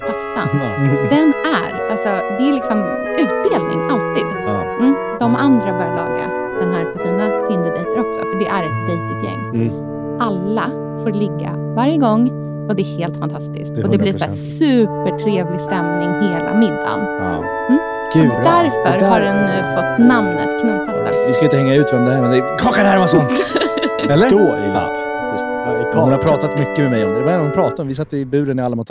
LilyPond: <<
  \new Staff \with { instrumentName = "trumpet" } { \time 4/4 \tempo 4 = 69 e''2. dis''4 | cis''2 b'2 | e''8 d''8 cis''2 d''4~ | d''1~ |
d''2 fis''2 | a''2 g''4 fis''4 | e''4 fis''8 e''8 d''4 e''4 | fis''2 e''2 | }
  \new Staff \with { instrumentName = "horn" } { \time 4/4 cis''4 b'4 cis''4. b'8~ | b'4 ais'4 fis'2 | e'2. fis'4~ | fis'1~ |
fis'4 a'2.~ | a'4 d''8 cis''8 d''8 e''8 a'4 | b'4 cis''4 b'4 a'4~ | a'4 b'2 a'8 g'8 | }
  \new Staff \with { instrumentName = "trombone" } { \time 4/4 gis'2 fis'4. gis'16 a'16 | gis'4 fis'8 e'8 d'4. cis'8 | b4 a2.~ | a1~ |
a4 d'8 a16 d'2~ d'16 | e'4 fis'4 e'4 d'4 | b4 fis'2 e'4 | d'2. cis'4 | }
  \new Staff \with { instrumentName = "tuba" } { \time 4/4 cis'4 gis4 ais4 b4 | e4 fis4 b,4 b8 a8 | gis4 a4 a,4 d4~ | d1~ |
d2 d'2 | cis'4 b8 a8 b8 cis'8 d'4 | gis4 a4 b4 cis'4 | d'8 cis'8 b8 a8 g4 a4 | }
>>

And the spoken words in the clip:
pastan. Ja. Den är, alltså, det är liksom utdelning alltid. Ja. Mm. De andra börjar laga den här på sina Tinder-dejter också, för det är ett dejtigt gäng. Mm. Alla får ligga varje gång och det är helt fantastiskt. Det är och det blir så här 100%. supertrevlig stämning hela middagen. Ja. Gud, så därför där har den nu är- fått namnet knullpasta. Right. Vi ska inte hänga ut vem det är, men det är Kakan Hermansson! Eller? Då är det Ja, just det. Ja, Hon har pratat mycket med mig om det. Det var en hon pratade om. Vi satt i buren i Alla mot